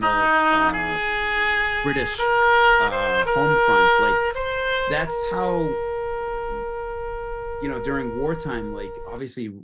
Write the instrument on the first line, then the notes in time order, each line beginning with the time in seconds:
oboe
0.01 D#4
0.72 G#4
2.18 A#4
2.91 C5
3.25 A#4
4.34 C5
5.06 A#4